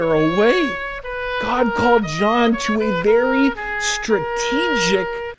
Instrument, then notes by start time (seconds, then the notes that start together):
oboe
0.00 C#5
1.03 B4
1.56 A#4
2.02 D#5
2.52 C#5
2.79 B4
3.06 A#4
3.55 G#4
4.08 A#4